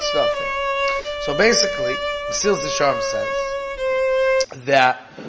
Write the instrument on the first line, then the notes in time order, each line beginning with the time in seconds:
violin
0.00 D5
0.33 C#5
1.04 D5
2.41 C#5
3.77 C5